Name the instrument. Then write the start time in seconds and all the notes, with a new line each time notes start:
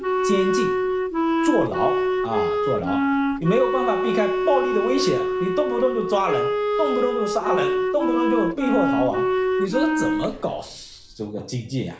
clarinet
0.00 F#4
1.10 E4
1.70 F#4
2.29 G#4
2.81 C#4
3.42 F#4
6.24 G#4
7.40 F#4
7.96 E4
8.55 C#4
9.09 F#4
9.69 D#4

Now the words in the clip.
监禁、坐牢啊，坐牢，你没有办法避开暴力的威胁，你动不动就抓人，动不动就杀人，动不动就被迫逃亡，你说怎么搞这个经济啊？